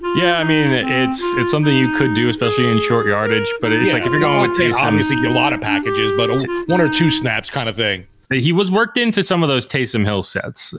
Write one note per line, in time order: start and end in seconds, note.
0.00 0.37 F4
0.37 0.77 D#4
0.78 1.18 C4
1.18 1.58 F4
1.59 2.38 D#4
2.38 3.18 G#4
3.21 3.59 A#4
3.59 3.99 D#4
3.99 4.79 F4
4.80 5.61 D#4
5.64 5.82 D4
5.82 6.43 G4
6.44 6.64 F4
6.65 7.26 D#4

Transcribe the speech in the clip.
Yeah, I mean it's it's something you could do, especially in short yardage. But it's Yeah, like if you're going with Taysom, obviously a lot of packages, but a, one or two snaps kind of thing. He was worked into some of those Taysom Hill sets.